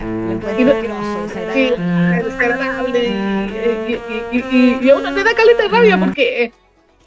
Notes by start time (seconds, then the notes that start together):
0.00 A2
0.41 A3
0.84 G#3
1.33 A3
1.77 F3
2.20 C4
3.05 G3
3.49 A3
3.94 A#3
4.39 C4
4.82 C#4
5.26 A#3
5.71 F#3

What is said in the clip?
Claro, lo encuentra asqueroso, desagradable. desagradable y, y, y, y, a uno le da caleta de rabia porque eh,